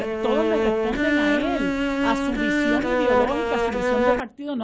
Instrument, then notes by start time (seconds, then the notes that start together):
cello
0.00 A3
0.96 D4
1.41 C#4
2.35 D4
2.82 B3
3.28 A#3
3.73 B3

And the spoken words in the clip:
todos le responden a él, a su visión ideológica, a su visión de partido, no